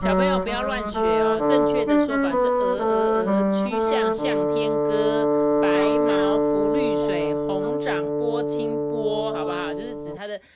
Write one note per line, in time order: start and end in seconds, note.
0.01 0.46 F#3
0.46 0.92 G#3
0.93 1.38 A3
1.38 1.84 D3
1.86 2.07 D4
2.07 2.30 C#4
2.30 2.76 B3
2.78 3.24 A3
3.24 3.70 G3
3.70 4.16 A3
4.16 10.16 D3